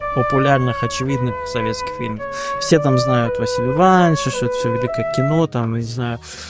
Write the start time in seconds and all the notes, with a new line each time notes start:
0.00 D5
0.50 C#5
1.07 B4
2.17 C#5
2.74 D5
3.25 B4
3.80 C#5
4.32 B4
4.86 E5